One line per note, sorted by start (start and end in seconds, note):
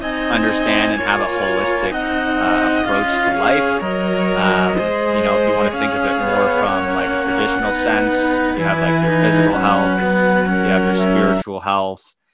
0.00 0.95 C4
0.00 0.96 D#4
0.00 0.96 D#5
0.00 1.92 G#5
0.95 1.90 A#3
0.95 1.88 F4
0.95 1.91 C#5
1.88 2.85 C4
1.88 2.84 D#4
1.88 3.34 D#5
1.88 2.84 F#5
2.84 3.81 C#4
2.84 3.33 F4
2.84 3.80 F5
3.34 3.79 G#4
3.34 4.76 C#5
3.79 4.76 F#3
3.79 4.75 A#4
3.79 5.71 D#5
4.76 5.72 G#3
4.76 6.67 G#4
4.76 5.70 C5
5.70 6.19 C#4
5.70 7.61 C#5
5.70 6.66 F5
6.19 6.67 B3
6.66 7.59 A#3
6.66 7.62 C#4
6.66 8.57 F#5
7.59 8.54 B3
7.59 8.57 D#4
7.59 10.48 B4
8.57 9.52 E3
8.57 9.05 E4
8.57 9.52 G#5
9.06 9.51 D#4
9.51 11.42 F#3
9.51 9.99 C#4
9.51 10.95 F#5
10.01 10.45 B3
10.45 11.40 C#4
10.45 11.42 A#4
10.97 11.42 E5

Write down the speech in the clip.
understand and have a holistic uh, approach to life. Um, you know, if you want to think of it more from like a traditional sense, you have like your physical health, you have your spiritual health,